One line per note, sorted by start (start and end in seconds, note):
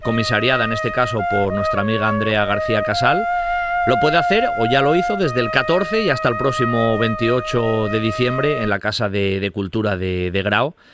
0.01 1.17 D#5
1.17 1.46 F5
1.47 1.74 D#5
1.74 2.32 C#5
2.33 2.90 D#5
2.90 5.22 F5
5.22 8.71 D#5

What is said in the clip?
comisariada en este caso por nuestra amiga Andrea García Casal, lo puede hacer o ya lo hizo desde el 14 y hasta el próximo 28 de diciembre en la Casa de, Cultura de, Grau